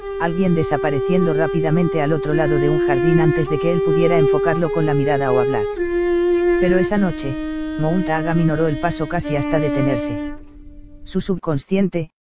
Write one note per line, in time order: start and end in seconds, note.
0.00 2.30 G4
2.30 3.46 F4
3.46 4.61 G4
4.64 5.76 G#4
5.76 6.91 F4
6.92 9.22 D#4
9.22 10.37 D4